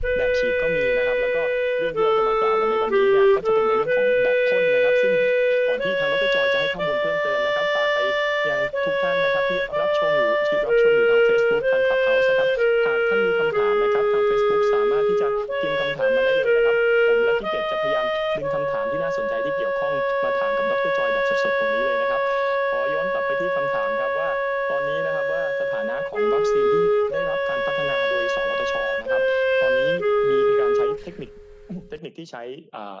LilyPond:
\new Staff \with { instrumentName = "clarinet" } { \time 4/4 \tempo 4 = 62 b'2 a'4 g'8 a'8 | b'2 cis''4 d''4~ | d''4 cis''4 d''4 ais'4 | c''4 ais'4 gis'2 |
cis''8 c''8 ais'4 dis''4 cis''4~ | cis''1~ | cis''2. gis'4 | cis''2 c''4 gis'4 | }